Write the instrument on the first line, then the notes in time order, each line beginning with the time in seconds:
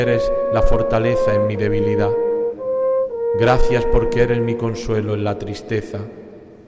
horn
0.00 C#5
1.00 C5
1.53 A#4
2.57 C5
3.09 A#4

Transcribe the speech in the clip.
eres la fortaleza en mi debilidad. Gracias porque eres mi consuelo en la tristeza.